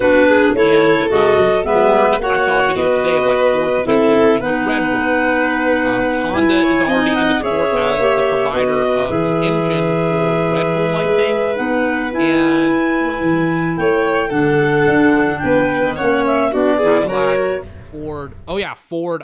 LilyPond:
<<
  \new Staff \with { instrumentName = "clarinet" } { \time 4/4 \tempo 4 = 109 b'4 cis''4 dis''4 e''4 | fis''4 dis''2 e''4 | fis''2.~ fis''8 gis''8~ | gis''4 fis''8 e''2 dis''8~ |
dis''8 e''2.~ e''8~ | e''4 fis''4 gis''2~ | gis''4 g''4 fis''2 | g''4 fis''8 e''8 d''4 cis''4 | }
  \new Staff \with { instrumentName = "violin" } { \time 4/4 fis'8 gis'8 a'2 b'4 | cis''4 b'2 a'4 | b'1 | cis''8 dis''4 cis''2 b'8~ |
b'1~ | b'1~ | b'4 cis''4 a'2 | b'4 cis''4 fis'8 gis'8 ais'4 | }
  \new Staff \with { instrumentName = "clarinet" } { \time 4/4 d'4 e'4 fis'4 b4 | fis'2. e'4 | dis'2.~ dis'8 e'8~ | e'8 dis'4 gis'4 g'4 fis'8~ |
fis'8 gis'2.~ gis'8~ | gis'4 dis'4 e'2~ | e'2 d'2~ | d'4 cis'4 d'8 e'8 fis'4 | }
  \new Staff \with { instrumentName = "tuba" } { \time 4/4 b4 a4 gis8 fis8 gis4 | ais4 b2 c'4 | b2.~ b8 e'8~ | e'8 c'4 cis'8 b8 ais4 b8~ |
b8 e2.~ e8 | gis4 b4 e'2 | e4 a4 d4 d'4 | b4 ais4 b4 fis4 | }
>>